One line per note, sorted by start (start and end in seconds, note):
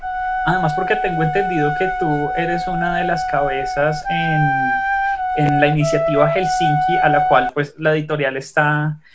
0.00 4.04 F#5
4.04 5.16 G5
5.16 5.74 F#5
5.79 6.36 E5
6.36 7.49 F#5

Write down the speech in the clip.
Además, porque tengo entendido que tú eres una de las cabezas en, en la iniciativa Helsinki, a la cual pues la editorial está